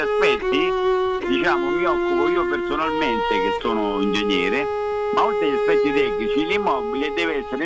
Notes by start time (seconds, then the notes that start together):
0.00 G#4
0.41 F#4
1.23 F4
2.81 A#4
3.61 G#4